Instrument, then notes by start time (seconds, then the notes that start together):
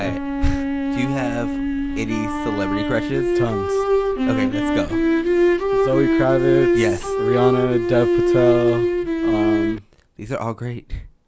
viola
0.00 C#4
2.09 D4
3.13 F4
3.49 G4
4.16 C4
4.51 D4
4.90 E4
5.24 F4
5.59 G4
5.92 E4
6.27 F4
7.02 G4
7.70 F4
9.05 E4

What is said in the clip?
I- do you have any celebrity crushes? Tons. Okay, let's go. Zoe Kravitz, Yes. Rihanna, Dev Patel, um, These are all great.